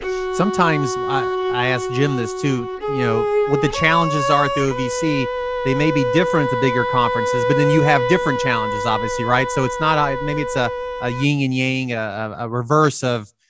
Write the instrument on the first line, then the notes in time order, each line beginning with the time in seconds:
violin
0.02 F#4
2.80 G#4
3.73 C#5
4.69 B4